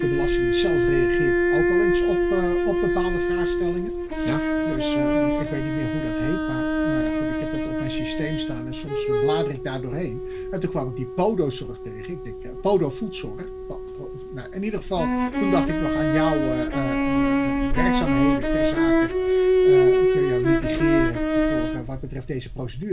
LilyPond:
\new Staff \with { instrumentName = "viola" } { \time 4/4 \tempo 4 = 88 f'1~ | f'2 dis'4 d'4 | dis'1~ | dis'4 gis'4 fis'2~ |
fis'1~ | fis'2 b8 cis'8 dis'4~ | dis'8 cis'4. b8 cis'8 dis'8 e'8 | fis'2 e'16 dis'16 e'8 dis'4 | }